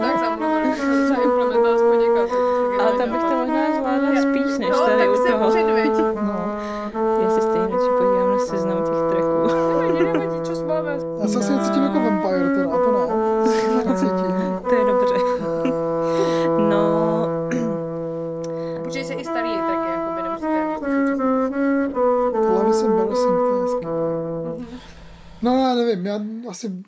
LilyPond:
\new Staff \with { instrumentName = "bassoon" } { \time 4/4 \tempo 4 = 78 e'8 dis'8 cis'8 b8 ais4 b4 | e'8 dis'8 cis'4 b4 a4 | gis4 a4 b4 e4~ | e2. e'8 dis'8 |
cis'8 b8 a4 fis4 b4 | e1~ | e4 e'4. dis'8 cis'8 c'8 | cis'8 b8 a4 b4 e4 | }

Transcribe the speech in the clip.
Tak zamluvili, tak jsem to třeba implementovala aspoň někam. ale tam bych nápad. to možná zvládla Já- spíš, než no, tady tak u se toho. předveď. No. Já si stejně či podívám na seznam těch tracků. Nevadí, nevadí, čas máme. Já se asi No. necítím jako vampire teda, to ne, to se to necítím. to je dobře. No, Počkej se i starý tracky, jakoby nemusíte jenom z té současné desky. Love is embarrassing, to je hezky. Mhm. No já nevím, já asi